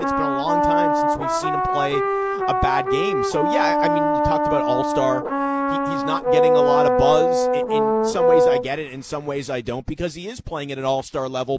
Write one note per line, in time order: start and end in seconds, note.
0.00 0.46 C#4
0.46 1.18 D4
1.20 1.42 E4
1.42 1.90 F#4
1.91 2.39 G4
2.40 2.85 F#4
2.85 3.33 G4
3.33 5.25 D4
5.29 6.22 C#4
6.22 7.66 B3
7.66 8.14 A3
8.14 8.62 B3